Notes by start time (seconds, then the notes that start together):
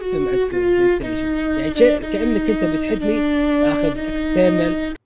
0.00 F#4
0.50 F4
1.02 D#4
1.75 D4
2.02 D#4
3.00 D4
3.95 D#4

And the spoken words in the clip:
سمعة بلاي ستيشن يعني شيء كأنك أنت بتحدني آخذ external